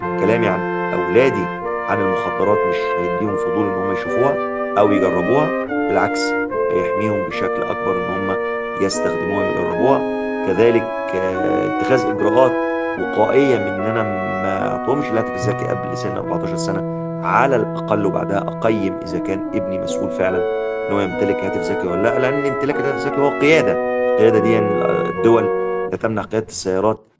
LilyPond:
<<
  \new Staff \with { instrumentName = "trumpet" } { \time 4/4 \tempo 4 = 74 c''2 d''4 c''4 | d''2 dis''4 f''4 | c''4 d''2 dis''4 | gis''2 fis''4 gis''4 |
fis''4 e''4 dis''2 | gis''1~ | gis''4 fis''2 e''4 | fis''8 e''8 dis''4 cis''2 | }
  \new Staff \with { instrumentName = "horn" } { \time 4/4 a'2 ais'4 c''4 | ais'4 d''4. c''8 a'8 ais'8 | c''4 ais'2 gis'4~ | gis'4 cis''4. b'4. |
cis''2 b'2~ | b'1 | cis''2 b'8 a'8 gis'4 | fis'2 gis'4 fis'4 | }
  \new Staff \with { instrumentName = "trombone" } { \time 4/4 f'1~ | f'4 g'2 f'4~ | f'2. dis'4~ | dis'4 e'4 fis'4 e'4 |
cis'4 fis'2. | e'1~ | e'2 dis'4 e'4 | cis'4 b2 ais4 | }
  \new Staff \with { instrumentName = "tuba" } { \time 4/4 f2 ais4 a4 | ais4 b4 c'4 d'4 | a4 ais2 b4 | c'4 cis'4 dis'4 e'4 |
ais2 b4 b,4 | e2. e'8 dis'8 | cis'8 b8 a4 b4 cis'4 | ais4 b4 f4 fis4 | }
>>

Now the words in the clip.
كلامي عن أولادي عن المخدرات مش هيديهم فضول إن هم يشوفوها أو يجربوها بالعكس هيحميهم بشكل أكبر إن هم يستخدموها ويجربوها. كذلك اتخاذ إجراءات وقائية من إن أنا ما أعطوهمش الهاتف الذكي قبل سن 14 سنة على الأقل وبعدها أقيم إذا كان ابني مسؤول فعلا إن هو يمتلك هاتف ذكي ولا لا لأن امتلاك الهاتف الذكي هو قيادة. القيادة دي الدول لا تمنع قيادة السيارات